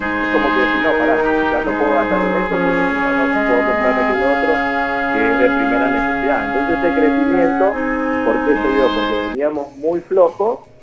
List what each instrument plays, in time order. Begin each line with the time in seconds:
0.00 bassoon G#3, clarinet D#4, oboe G#4, flute C5
0.80 bassoon D#3, flute A#4
1.23 oboe G4
1.66 bassoon G#3, oboe G#4, flute C5
2.08 bassoon F#3
2.49 bassoon F3, clarinet C#4, flute C#5
2.93 bassoon C#3
3.33 bassoon G#3, flute D#5
3.74 clarinet C4
4.13 bassoon C#3, clarinet C#4, flute F5
6.87 bassoon C#4
7.30 flute F#5
7.69 bassoon C4, clarinet D#4, flute G#5
8.54 bassoon G#3, oboe C5